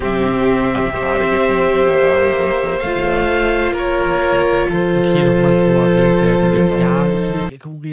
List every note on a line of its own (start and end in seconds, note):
0.00 0.93 C3
0.00 0.92 C4
0.00 0.93 G4
0.00 2.79 E5
0.92 1.86 C4
0.92 2.79 G4
0.92 3.72 C5
1.86 2.80 A#3
2.79 3.71 A3
2.79 3.73 F5
2.85 7.06 F4
3.71 4.65 A#3
3.71 4.66 A#4
3.77 4.71 C#5
4.69 7.49 F3
4.69 7.49 A4
4.69 7.49 C5
7.06 7.49 D#4